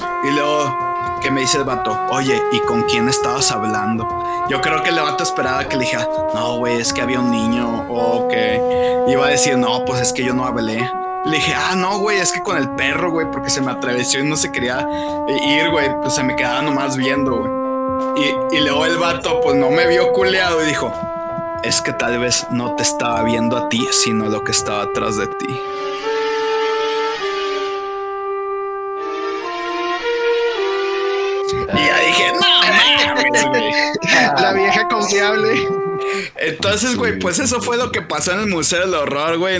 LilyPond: \new Staff \with { instrumentName = "trombone" } { \time 4/4 \tempo 4 = 53 f'4. fis'8 gis'4 fis'8 f'8 | fis'4 dis'4 cis'4 b4~ | b4 cis'8 fis'4 f'8 cis'4~ | cis'4 d'2 c'4~ |
c'4 b4 e'2 | d'4 g'2 a'4 | g'2 f'8 ais'8 g'4 | f'4 d'4 e'8 f'8 g'4 | }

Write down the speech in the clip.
Y luego que me dice el vato, oye, ¿y con quién estabas hablando? Yo creo que el vato esperaba que le dijera, no, güey, es que había un niño o que iba a decir, no, pues es que yo no hablé. Le dije, ah, no, güey, es que con el perro, güey, porque se me atravesó y no se quería ir, güey, pues se me quedaba nomás viendo, güey. Y, luego el vato, pues no me vio culeado y dijo, es que tal vez no te estaba viendo a ti, sino lo que estaba atrás de ti. Y ya dije, no mames, güey. La vieja confiable. Entonces, güey, pues eso fue lo que pasó en el Museo del Horror, güey.